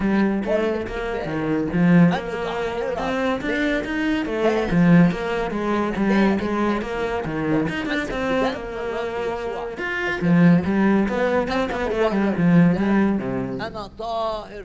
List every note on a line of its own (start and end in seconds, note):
0.00 0.43 G3
0.44 0.86 A3
0.87 1.25 A#3
1.25 1.67 D#3
1.73 2.13 F3
2.13 2.97 A#3
2.97 3.40 C4
3.41 3.84 D4
3.84 4.25 D#4
4.25 4.68 A3
4.71 5.11 F3
5.11 5.50 A#3
5.50 5.93 G#3
5.96 6.38 G3
6.39 6.81 G#3
6.81 7.24 A#3
7.25 7.68 D#3
7.68 7.85 D#4
7.85 8.06 D4
8.10 8.53 C4
8.53 9.77 A#3
9.77 10.20 F4
10.21 10.63 F3
10.65 11.08 G3
11.08 11.48 B3
11.48 11.69 C4
11.71 11.91 B3
11.91 12.11 A3
12.11 12.32 G3
12.37 12.76 F3
12.76 13.18 G3
13.18 13.61 C3